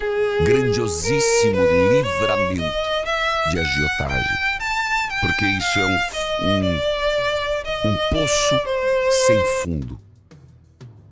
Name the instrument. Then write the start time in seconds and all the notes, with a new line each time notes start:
violin
0.00 G#4
1.03 A#4
1.53 B4
2.03 C#5
2.58 D#5
3.05 E5
3.55 F#5
4.08 G5
4.59 A5
5.09 G5
5.59 F5
6.12 D#5
6.62 D5
7.64 D#5
8.14 D5
8.65 C5